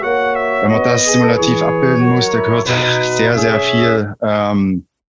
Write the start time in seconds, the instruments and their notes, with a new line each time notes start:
0.00 tuba A#3, trombone F#4, horn C#5, trumpet F#5
0.35 trumpet E5
0.69 tuba B3, trumpet D#5
1.05 trombone G#4, horn B4
1.19 trombone A4
1.36 tuba E3, trombone G#4, trumpet C#5
1.99 tuba F#3, trombone F#4, horn A#4
2.33 trombone E4
2.65 tuba B2, trombone D#4, horn F#4, trumpet B4
3.32 tuba C#4, trombone G#4, horn C#5, trumpet E5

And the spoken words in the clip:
Wenn man das simulativ abbilden muss, da gehört sehr, sehr viel ähm,